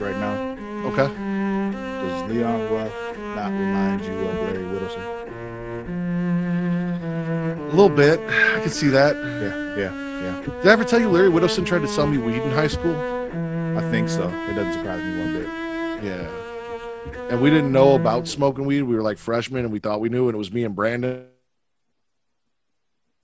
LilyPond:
\new Staff \with { instrumentName = "cello" } { \time 4/4 \tempo 4 = 105 c'4 gis4 g4 c'4 | a4 ais8 gis8 g4 a4 | ais4~ ais16 ais,4 f4.~ f16~ | f16 e4 d4 a4 d'8.~ |
d'4~ d'16 cis'4 b4. a16~ | a16 gis4 a4 b4 e8.~ | e4 e'4 dis'4 e'4 | ais2 b4 e4 | }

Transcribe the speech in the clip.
right now. Okay. Does Leon Ruff not remind you of Larry Whittleson? A little bit. I could see that. Yeah, yeah. Yeah. Did I ever tell you Larry Whittleson tried to sell me weed in high school? I think so. It doesn't surprise me one bit. Yeah. And we didn't know about smoking weed. We were like freshmen and we thought we knew, and it was me and Brandon.